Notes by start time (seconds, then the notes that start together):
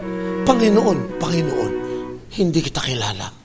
0.00 F#3 E4 A#4 C#5
1.07 B2 D#4 F#4 B4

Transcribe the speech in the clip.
Panginoon, Panginoon, hindi kita kilala.